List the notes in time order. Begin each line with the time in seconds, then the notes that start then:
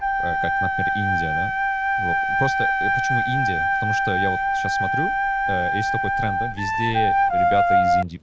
0.00 G5
6.56 A5
6.93 G5
7.30 F5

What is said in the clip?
э, как, например, Индия, да? Просто э, почему Индия? Потому что я вот сейчас смотрю, э, есть такой тренд, да, везде ребята из Индии,